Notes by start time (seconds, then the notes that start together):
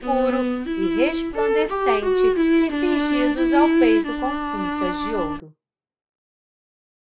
0.02 B3
0.66 E4
1.34 A4
1.69 G4
2.02 F#4
2.35 E4
2.69 D4
3.36 E4
4.04 D4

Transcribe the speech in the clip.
puro e resplandecente e cingidos ao peito com cintas de ouro.